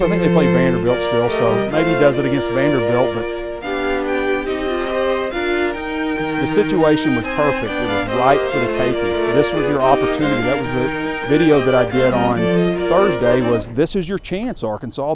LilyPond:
<<
  \new Staff \with { instrumentName = "violin" } { \time 4/4 \tempo 4 = 141 c''2 d''4 dis''4 | f''4 d''2.~ | d''8 f''4 g''4 dis''4.~ | dis''8 f''4 g''2~ g''8 |
ais''8 g''8 gis''4 g''8 f''8 dis''4 | f''8 dis''8 d''2 dis''4 | f''4 g''2. | f''8 dis''8 d''8 dis''8 d''4 c''8 d''16 dis''16 | }
  \new Staff \with { instrumentName = "violin" } { \time 4/4 a'2 ais'2 | c''4 ais'2.~ | ais'8 g'2. c''8~ | c''8 ais'2.~ ais'8~ |
ais'4 c''4 d''4 c''4~ | c''4 ais'4. gis'8 g'4 | c''8 ais'2~ ais'8 dis''8 d''8 | c''8 ais'8 a'4 ais'2 | }
  \new Staff \with { instrumentName = "viola" } { \time 4/4 f'2. g'4 | f'1~ | f'8 d'2 dis'8 f'8 g'8~ | g'8 f'4 dis'2~ dis'8~ |
dis'2 d'4 g'4 | f'2. dis'4~ | dis'8 d'8 dis'4. f'8 g'4 | c'4 f'2 g'8 dis'8 | }
  \new Staff \with { instrumentName = "cello" } { \time 4/4 f2 ais4 a8 g8 | a4 ais2.~ | ais8 b2 c'4.~ | c'8 d'4 dis'4 dis4. |
dis'4 c'4 b4 c'8 ais8 | a4 ais8 a8 ais8 b8 c'8 ais8 | gis8 ais8 dis4 dis'8 d'8 c'8 ais8 | a8 g8 f4 ais8 c'8 dis'8 c'8 | }
>>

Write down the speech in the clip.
I think they play Vanderbilt still, so maybe he does it against Vanderbilt, but the situation was perfect. It was ripe for the taking. This was your opportunity. That was the video that I did on Thursday was this is your chance, Arkansas.